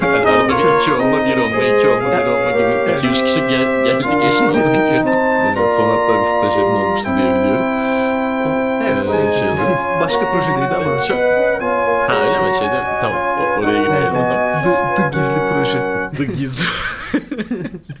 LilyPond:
<<
  \new Staff \with { instrumentName = "trumpet" } { \time 4/4 \tempo 4 = 119 f''8 dis''8 cis''4 dis''2 | f''2 e''2 | f''4 g''4 a''4 ais''4~ | ais''2 g''2~ |
g''2 gis''2 | ais''4 fis''2 gis''4 | ais''4 gis''2 fis''4 | gis''2 fis''2 | }
  \new Staff \with { instrumentName = "horn" } { \time 4/4 gis'4 ais'4 gis'8 ais'8 c''4 | cis''2 c''2 | ais'2 c''4 d''4~ | d''2 c''2~ |
c''2. cis''4~ | cis''2 dis''4 cis''4~ | cis''4. dis''8 cis''8 b'8 ais'4 | dis''4 cis''8 b'8 ais'2 | }
  \new Staff \with { instrumentName = "trombone" } { \time 4/4 cis'8 dis'8 f'4 dis'4 gis'4~ | gis'4 g'2. | f'4 dis'2 f'4~ | f'2 e'2~ |
e'2 dis'4 f'4 | fis'2 b'4 f'4 | fis'2 f'4 fis'4~ | fis'4 f'4 cis'2 | }
  \new Staff \with { instrumentName = "tuba" } { \time 4/4 cis'8 c'8 ais4 c'4 gis4 | cis'4 ais4 c'2 | d'4 dis'4 c'4 ais4~ | ais4 g4 c'2~ |
c'2 gis4 cis'4 | ais8 fis4 ais8 b8 cis'8 b8 ais8 | gis8 fis8 cis'2 dis'8 cis'8 | b4 cis'4 fis2 | }
>>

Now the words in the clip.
hani arada bir Tabii. iki olma, bir olma, iki olma, Ya, bir olma gibi evet. iki üç kişi gel- geldi geçti onu biliyorum. Ee, son hatta bir stajyerin olmuştu diye biliyorum. O evet Ee, neyse. şey. Başka projedeydi ama. Çok Ha öyle mi? Şeyde tamam. O- oraya girmeyelim Evet, o zaman. The, The gizli proje. The Giz.